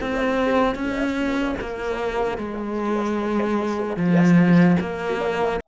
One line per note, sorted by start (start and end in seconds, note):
0.00 0.75 C4
0.75 1.55 C#4
1.60 2.37 A#3
2.37 3.96 G#3
3.96 4.76 F3
4.80 5.60 A#3